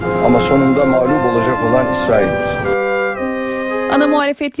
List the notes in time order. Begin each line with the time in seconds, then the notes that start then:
0.00 F3 C4 G#4 F5
0.54 C5
1.04 F4 A5
1.32 E4
1.55 D4 D5
1.84 C4
2.09 B3 G4 G5
2.62 G3 B4 F5
3.13 C4 C5 D#5
3.69 G#4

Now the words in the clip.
ama sonunda mağlup olacak olan İsrail'dir. Ana muhalefet